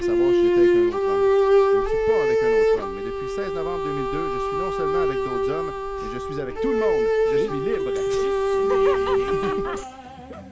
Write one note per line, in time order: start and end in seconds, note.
0.00 0.92 F4
0.92 1.85 G4
1.86 2.80 A4
2.80 6.55 G4
6.55 7.47 A4
7.47 9.82 G4